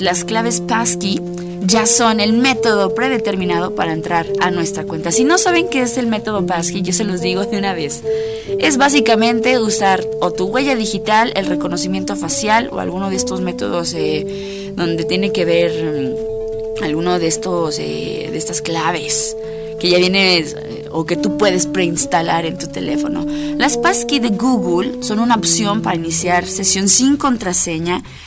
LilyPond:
\new Staff \with { instrumentName = "tuba" } { \time 4/4 \tempo 4 = 71 f2 ais4 a4 | gis4 g4 a8 ais4 f8~ | f8 ais4 a8 g8 a4.~ | a4. d'4 cis'4 b8~ |
b8 g4 a2~ a8~ | a1~ | a4 d'4 cis'4 d'4 | ais4 b4 e4 fis4 | }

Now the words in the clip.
Las claves passkey ya son el método predeterminado para entrar a nuestra cuenta. Si no saben qué es el método passkey, yo se los digo de una vez. Es básicamente usar o tu huella digital, el reconocimiento facial o alguno de estos métodos eh, donde tiene que ver mm, alguno de estos eh, de estas claves que ya viene eh, o que tú puedes preinstalar en tu teléfono. Las passkey de Google son una opción para iniciar sesión sin contraseña.